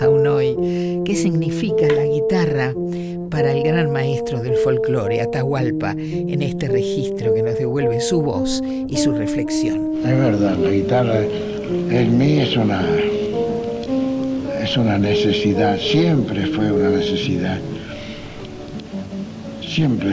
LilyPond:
\new Staff \with { instrumentName = "tuba" } { \time 4/4 \tempo 4 = 108 a4 f4 e4 a4~ | a4 f4 ais2 | a4 ais4 dis4 f4 | g4 a4 ais4 c'4 |
d'4 dis'2 g4 | gis4 f4 fis4 gis4 | ais4 c'4 cis'4 gis4 | ais8 gis8 fis8 dis8 gis4 cis4 | }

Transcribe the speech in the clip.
aún hoy, qué significa la guitarra para el gran maestro del folclore, Atahualpa, en este registro que nos devuelve su voz y su reflexión. Es verdad, la guitarra en mí es una es una necesidad, siempre fue una necesidad. Siempre